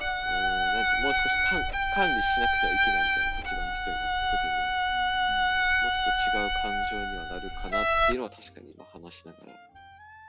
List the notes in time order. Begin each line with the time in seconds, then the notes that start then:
0.00 F#5
1.72 G5
3.44 F#5
7.71 E5